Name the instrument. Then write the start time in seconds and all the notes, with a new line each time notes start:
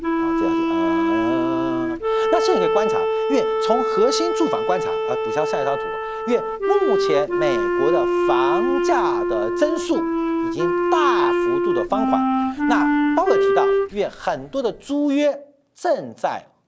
clarinet
0.00 E4
1.99 A4
6.59 G4
7.27 F4
9.90 E4
10.56 F4
11.88 C4
12.55 D4
13.22 G4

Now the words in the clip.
啊，这条线呃，那现在可以观察，因为从核心住房观察啊，补交下一张图，因为目前美国的房价的增速已经大幅度的放缓。那包括提到，因为很多的租约正在